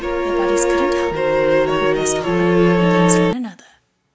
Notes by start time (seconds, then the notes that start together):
0.00 A#3 F4 A#4 C#5
1.11 D#3 F#4 C5
1.66 C#5
1.95 D#5
2.23 F3 F4 A4 C#5
2.78 D#4